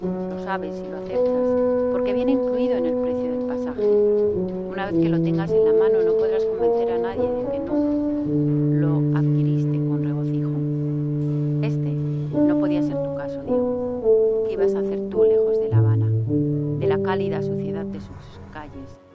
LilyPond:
\new Staff \with { instrumentName = "tuba" } { \time 4/4 \tempo 4 = 107 fis2 b2~ | b2~ b8. gis4 fis16~ | fis8. e4 a2 ais16~ | ais8. b8 cis'8 d'4 d4~ d16~ |
d1~ | d2 d'4 cis'4 | b4 a4 g4 a4 | a,4 d4 g2 | }